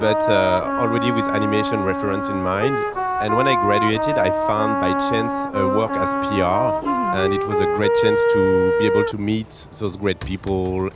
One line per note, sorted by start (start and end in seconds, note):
0.00 0.62 D#4
0.62 2.58 C#4
2.59 2.92 G#4
2.95 3.28 F#4
3.28 3.93 F4
3.93 4.55 D#4
4.55 5.52 C#4
5.52 5.84 C4
5.88 6.50 C#4
6.50 6.82 D#4
6.84 7.17 F4
7.17 7.50 G4
7.50 7.81 G#4
7.81 9.12 A#4